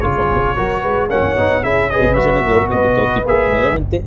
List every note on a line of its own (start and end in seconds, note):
0.00 0.56 C#3
0.00 0.56 F4
0.00 0.55 G#4
0.00 1.07 C#5
0.56 0.83 F#3
0.56 1.09 F#4
0.56 0.80 A#4
0.80 1.09 G#3
0.80 1.07 B4
1.09 1.36 A#3
1.09 1.36 C#4
1.09 1.62 C#5
1.09 1.63 F#5
1.36 1.63 B3
1.36 1.62 D#4
1.62 2.14 C#4
1.62 1.89 E4
1.62 1.89 G#4
1.62 1.90 E5
1.90 2.15 G#4
1.90 2.43 B4
1.90 2.13 D#5
2.13 2.68 F#3
2.13 3.22 F#4
2.13 2.67 E5
2.43 2.70 A#4
2.70 3.25 B3
2.70 3.77 B4
2.70 3.24 D#5
3.25 3.50 A#3
3.25 3.77 G#4
3.25 3.77 E5
3.50 3.77 G#3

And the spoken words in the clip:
de fondo eh, hay mociones de orden de todo tipo. Generalmente